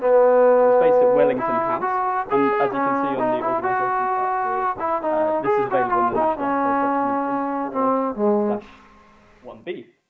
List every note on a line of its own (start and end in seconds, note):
0.00 1.36 B3
1.37 1.81 E4
1.81 2.26 F#4
2.30 2.71 G#4
2.71 3.17 C#4
3.19 3.40 D#4
3.40 3.62 E4
3.62 4.76 F#4
4.79 5.02 E4
5.02 5.44 D#4
5.44 5.67 G#4
5.70 5.89 F#4
5.89 6.12 F4
6.14 6.37 D#4
6.37 7.72 C#4
7.72 8.15 C4
8.15 8.61 G#3